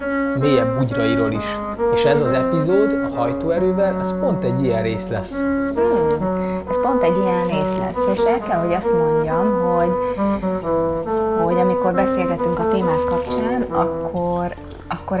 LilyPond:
\new Staff \with { instrumentName = "bassoon" } { \time 4/4 \tempo 4 = 136 cis'4 c'4 cis'4 gis4 | ais4 c'4 cis'4 cis4 | fis1 | cis'4 ais4 fis4 b4~ |
b4 fis4 b8 ais8 gis4 | ais4 b2 g8 fis8 | e4 a4 b4 c'4 | b8 a8 b4 b,4 e4 | }